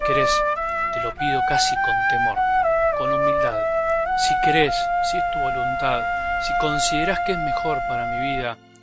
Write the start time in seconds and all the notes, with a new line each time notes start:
0.00 D5
0.55 E5
1.17 F#5
1.74 G5
2.34 F#5
2.63 E5
2.92 D5
3.50 E5
4.05 F#5
4.65 F5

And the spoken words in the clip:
querés, te lo pido casi con temor, con humildad. Si querés, si es tu voluntad, si consideras que es mejor para mi vida,